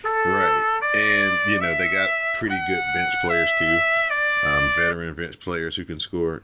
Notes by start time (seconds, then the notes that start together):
0.04 A4
0.81 D5
1.60 E5
2.49 F#5
3.29 E5
4.10 D5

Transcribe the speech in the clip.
Right. And, you know, they got pretty good bench players too, um, veteran bench players who can score.